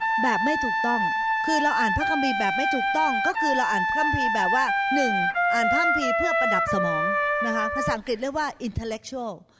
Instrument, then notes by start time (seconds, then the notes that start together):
trumpet
0.00 A5
1.99 G5
3.34 A5
4.66 G5
5.34 F5
6.00 E5
6.66 D5